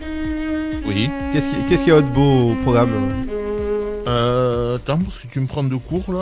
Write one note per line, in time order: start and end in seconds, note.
0.00 0.81 D#4
0.81 2.45 C#4
2.46 3.27 C4
3.27 4.09 G#3